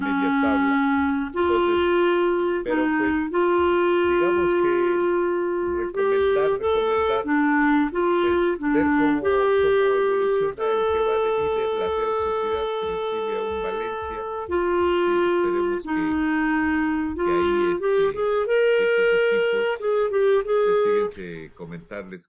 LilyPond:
\new Staff \with { instrumentName = "clarinet" } { \time 4/4 \tempo 4 = 91 cis'2 f'2 | dis'4 f'2.~ | f'4 g'4 a'4 d'4 | f'4 d'4 g'2 |
a'1~ | a'2 f'2 | dis'2 f'4 g'8 gis'8 | ais'2 gis'8 g'8 gis'4 | }